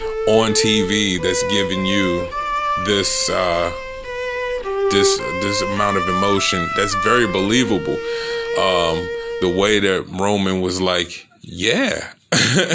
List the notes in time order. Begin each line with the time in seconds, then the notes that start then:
0.00 A4
1.18 B4
1.71 C5
2.31 D5
2.88 C5
4.04 B4
4.63 G4
5.18 C5
5.76 D5
6.36 E5
6.91 D5
7.20 C5
7.49 A#4